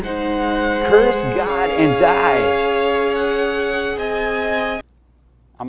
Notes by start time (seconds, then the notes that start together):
0.00 G#3 D#4 C5 F#5
0.82 G#4
1.46 C#4 C#5 F5
3.15 F#5
3.97 C4 D#5 G#5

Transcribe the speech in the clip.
Curse God and die. I'm